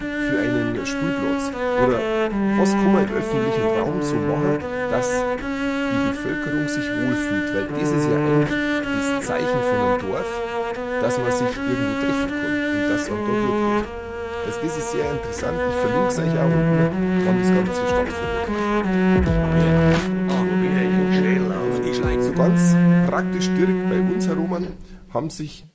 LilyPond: \new Staff \with { instrumentName = "cello" } { \time 4/4 \tempo 4 = 78 d'4 cis'4 b8 a8 g4 | a4 d4 b4 cis'4 | d'2 d4 d'8 cis'8 | b4 ais4 b4 cis'4 |
d'4 gis4 ais2 | b4 e4 fis4 b8 ais8 | gis8 fis8 e4 fis2 | b,4 f4 fis2 | }